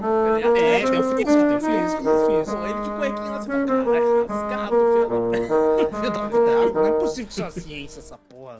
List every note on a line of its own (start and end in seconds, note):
0.00 0.41 A3
0.41 0.80 A#3
0.80 1.21 C4
1.25 1.61 D4
1.61 2.01 D#4
2.03 2.44 D#3
2.46 3.47 G#3
3.47 3.67 C#4
3.67 3.84 C4
3.84 4.25 A#3
4.28 4.68 G#3
4.68 5.07 A#3
5.07 5.48 A#2
5.48 5.89 D#3
5.91 6.30 G#3
6.30 6.71 A#3
6.73 7.14 D#3